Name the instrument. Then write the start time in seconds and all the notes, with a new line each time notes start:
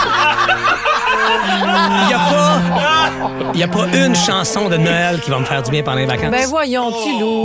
cello
0.00 A#2
0.76 A#3
1.07 A3
1.41 G3
2.12 F3
2.86 C3
3.56 F3
4.25 A3
4.98 A#3
5.71 A3